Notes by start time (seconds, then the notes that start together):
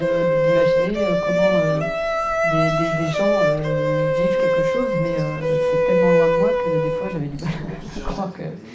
0.00 C5
0.94 D5
1.80 E5
3.13 D5
3.63 C5
5.40 B4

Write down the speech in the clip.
d'imaginer de, comment euh, des, gens euh, vivent quelque chose, mais euh, c'est tellement loin de moi que des fois j'avais du mal à croire que,